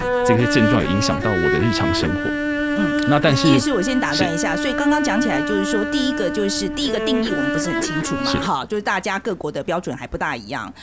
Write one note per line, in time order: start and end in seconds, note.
0.00 0.39 B3
0.39 0.79 D4
0.84 1.21 C#4
1.21 1.60 F#4
1.60 2.01 E4
2.06 3.22 D4
3.22 3.60 C#4
3.60 6.82 D4
6.86 7.26 A3
7.28 7.64 D4
7.64 7.84 E4
7.85 8.04 D#4
8.04 8.45 C#4